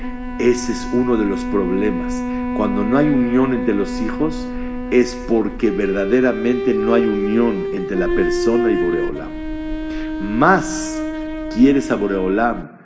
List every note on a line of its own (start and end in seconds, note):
0.00 5.59 B3
5.61 7.94 G4
7.94 9.11 F4
9.13 12.64 D#4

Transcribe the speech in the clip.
Ese es uno de los problemas. Cuando no hay unión entre los hijos, es porque verdaderamente no hay unión entre la persona y Boreolam. Más quieres a Boreolam,